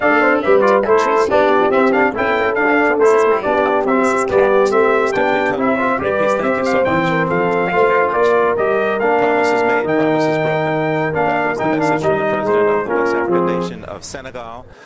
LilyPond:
<<
  \new Staff \with { instrumentName = "trumpet" } { \time 4/4 \tempo 4 = 140 f''4 e''8 d''8 c''4 d''4 | e''8 f''8 g''4 f''4 c''4 | d''4 e''4 d''4 e''4 | g''4 e''4 d''4 e''8 f''8 |
g''4 f''2 d''4 | dis''4 f''2 g''4~ | g''2 f''4 g''8 f''8 | dis''4 c''4 ais'4 gis'4 | }
  \new Staff \with { instrumentName = "horn" } { \time 4/4 d''8 c''8 b'4 a'4 g'4~ | g'4 a'2. | g'1~ | g'4. c''8 b'4 c''4~ |
c''8 ais'8 a'4 c''4 ais'4~ | ais'1~ | ais'1~ | ais'4 gis'4 f'2 | }
  \new Staff \with { instrumentName = "trombone" } { \time 4/4 a'4 g'8 f'8 e'4 d'4 | c'8 d'8 e'4 d'4 e'4 | d'4 c'4 b4 c'4 | d'4 e'8 f'8 g'2 |
c'2 f'2 | g'4 d'2 dis'4~ | dis'2 d'4 dis'8 d'8 | dis'2 cis'4 c'4 | }
  \new Staff \with { instrumentName = "tuba" } { \time 4/4 d'4 g4 a4 b4 | c'4 cis'4 d'4 a4 | b4 c'4 g4 a4 | b4 c'4 g4 c'4 |
e4 f4 a4 ais4 | g4 ais2 dis4~ | dis2 ais4 dis4 | g4 gis4 ais4 f4 | }
>>